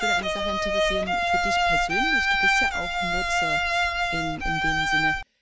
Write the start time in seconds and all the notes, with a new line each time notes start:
0.00 F5
0.22 D#5
1.06 F5
1.89 G5
2.70 F5
4.40 G5